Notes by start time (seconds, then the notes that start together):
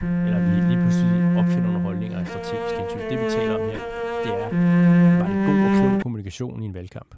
0.01 F3
2.28 A#3
2.99 A3
3.77 A#3
4.51 F3
5.25 G3